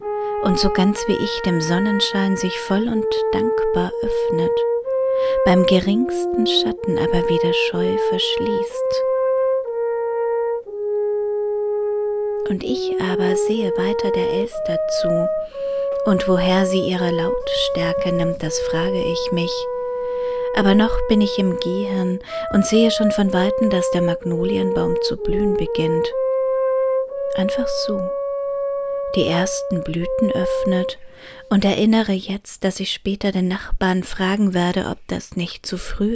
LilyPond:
\new Staff \with { instrumentName = "horn" } { \time 4/4 \tempo 4 = 62 gis'4 ais'2 a'4 | ais'4 c''4 f'4 ais'4 | a'8 ais'8 c''4 ais'4 gis'4~ | gis'4 fis'8 gis'8 ais'4 dis''4 |
cis''4. b'8 cis''4 b'4~ | b'2. e''8 dis''8 | c''4 ais'4 gis'8 ais'8 c''4 | cis''2. c''4 | }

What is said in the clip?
und so ganz wie ich dem Sonnenschein sich voll und dankbar öffnet, beim geringsten Schatten aber wieder scheu verschließt. Und ich aber sehe weiter der Elster zu, und woher sie ihre Lautstärke nimmt, das frage ich mich, aber noch bin ich im Gehen und sehe schon von weitem, dass der Magnolienbaum zu blühen beginnt. Einfach so. Die ersten Blüten öffnet und erinnere jetzt, dass ich später den Nachbarn fragen werde, ob das nicht zu früh